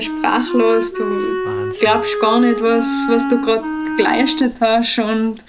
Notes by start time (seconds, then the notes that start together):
0.00 D#4
0.45 F4
0.91 F#4
1.75 G#4
2.65 C#4
3.59 D#4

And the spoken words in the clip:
sprachlos. Du Wahnsinn. glaubst gar nicht, was, was du gerade geleistet hast. Und